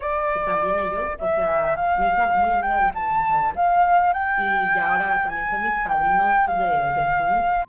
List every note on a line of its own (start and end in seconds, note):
0.00 1.18 D5
1.18 1.75 E5
1.75 2.61 F5
2.61 2.91 G5
2.94 3.53 A5
3.55 4.13 F5
4.13 5.28 G5
5.28 5.87 G#5
5.88 6.47 G5
6.47 7.64 F5